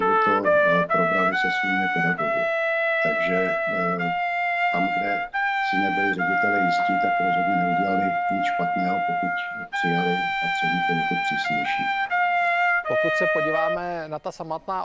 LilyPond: \new Staff \with { instrumentName = "trumpet" } { \time 4/4 \tempo 4 = 139 a'4 d''4 e''4 fis''4~ | fis''4 e''2.~ | e''4~ e''16 f''2~ f''8.~ | f''16 g''2 f''4.~ f''16~ |
f''1~ | f''2~ f''8 g''4.~ | g''2~ g''8 f''8 g''4 | f''4.~ f''16 dis''2~ dis''16 | }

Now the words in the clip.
aby to eh, probrali se svými pedagogy. Takže tam, kde si nebyli ředitele jistí, tak rozhodně neudělali nic špatného, pokud přijali opatření poněkud přísnější. Pokud se podíváme na ta samotná